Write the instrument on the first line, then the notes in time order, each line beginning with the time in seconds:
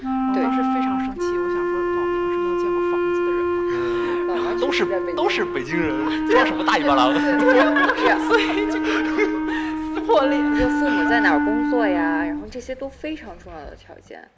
clarinet
0.00 C4
1.15 F4
5.67 D#4
6.78 D4
7.92 D#4
10.18 D4